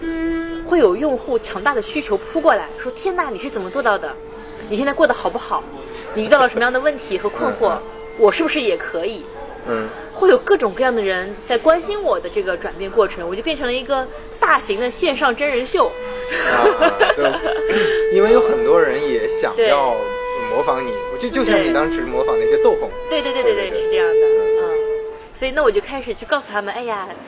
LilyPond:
\new Staff \with { instrumentName = "viola" } { \time 4/4 \tempo 4 = 76 e'4 a'2.~ | a'1~ | a'1~ | a'1~ |
a'1 | b'2 a'2~ | a'4 b'2 e'4 | a'4 b'4 a'2 | }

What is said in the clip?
会有用户强大的需求扑过来，说：“天呐，你是怎么做到的？你现在过得好不好？你遇到了什么样的问题和困惑？我是不是也可以？”嗯会有各种各样的人在关心我的这个转变过程，我就变成了一个大型的线上真人秀。啊，对因为有很多人也想要模仿你，我就就像你当时模仿那些斗红，对对对对对对对是这样的，嗯嗯。所以那我就开始去告诉他们，哎呀，